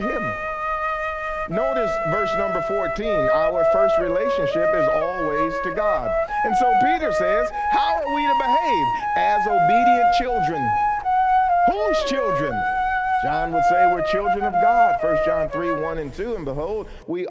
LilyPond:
\new Staff \with { instrumentName = "flute" } { \time 4/4 \tempo 4 = 120 dis''2. e''4~ | e''2 dis''4 e''4 | cis''4 dis''4 cis''4. dis''8 | e''8 gis''8 fis''4 dis''4 gis''4 |
ais''2 gis''4 f''4~ | f''8 fis''8 gis''4 fis''4 f''8 dis''8 | cis''4 fis''2 f''4 | dis''8 f''16 fis''16 f''4 dis''4 cis''4 | }